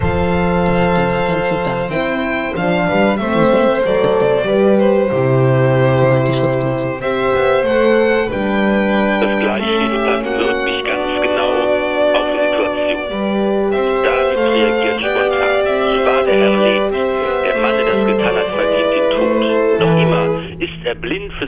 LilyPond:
<<
  \new Staff \with { instrumentName = "violin" } { \time 4/4 \tempo 4 = 94 f''2. g''4 | f''4 e''4 d''4. c''8~ | c''2. e''4 | fis''4 g''2 e''4 |
fis''4 d''2.~ | d''4. e''4 f''4 g''8 | f''8 e''4 d''4 e''4.~ | e''8 d''4. c''4 b'4 | }
  \new Staff \with { instrumentName = "violin" } { \time 4/4 c''1~ | c''8 b'8 c''2 b'4 | g'2. c''4~ | c''4 b'2 a'8 g'8 |
fis'1~ | fis'8 b'4 c''2 d''8~ | d''4 c''8 b'4 c''4.~ | c''4 b'4. a'4 gis'8 | }
  \new Staff \with { instrumentName = "horn" } { \time 4/4 a'2. e'4 | d'4 c'4 a'4 g'4 | e'2. g'4 | a'4 d'2 cis'4~ |
cis'4 d'2.~ | d'8 g'2 a'4 g'8~ | g'2.~ g'8 a'8~ | a'4 e'2. | }
  \new Staff \with { instrumentName = "double bass" } { \time 4/4 f2. c'4 | f8 g8 a4 fis4 g4 | c2. c'8 b8 | a4 g2 a4 |
ais4 b2.~ | b8 g4 c'8 b8 a4 b8~ | b8 c'4 g4 c'8 b8 a8 | g8 fis8 gis4 a4 e4 | }
>>